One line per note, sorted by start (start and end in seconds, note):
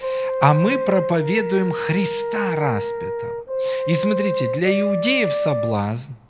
0.00 1.15 C5
1.15 3.46 A#4
3.47 4.62 C5
4.63 5.77 D5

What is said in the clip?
А мы проповедуем Христа распятого. И смотрите, для иудеев соблазн,